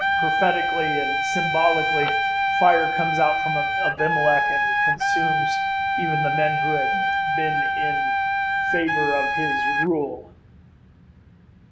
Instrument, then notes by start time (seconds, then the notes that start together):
trumpet
0.00 G5
3.97 G#5
4.99 G5
8.86 G#5